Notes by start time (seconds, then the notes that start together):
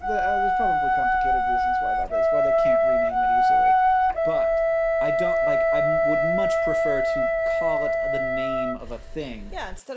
0.00 F#5
2.09 E5
3.09 F#5
4.13 E5